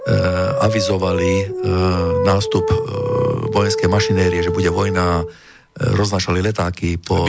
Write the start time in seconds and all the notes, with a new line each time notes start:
0.00 C#5
0.97 B4
1.46 F#4
1.93 B4
2.40 A4
2.90 B4
3.42 A4